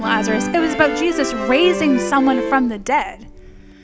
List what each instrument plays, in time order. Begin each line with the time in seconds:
0.00 cello G3, viola B3, violin D4 G5
0.54 cello A3, viola C4, violin A4 F5
0.79 cello B3, viola D4
1.07 cello C4, viola E4, violin G4 E5
1.35 viola G4, violin C5
1.59 cello G3, violin D5
1.87 viola F4, violin B4
2.13 cello A3, viola E4, violin A4 C5